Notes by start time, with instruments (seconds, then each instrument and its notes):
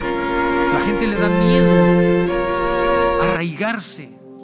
0.00 cello A#3, viola C#4, violin F4 A#4
1.13 cello F3, viola F4, violin A4 C5
2.26 cello A#3, violin A#4 C#5